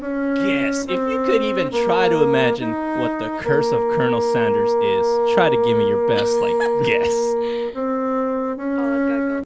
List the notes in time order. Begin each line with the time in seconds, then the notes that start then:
0.00 C#4
0.86 C4
1.71 A#3
2.59 D#4
3.43 A#3
7.73 C4
8.57 C#4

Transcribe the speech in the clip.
guess, if you could even try to imagine what the curse of Colonel Sanders is, try to give me your best, like, guess. All I've got going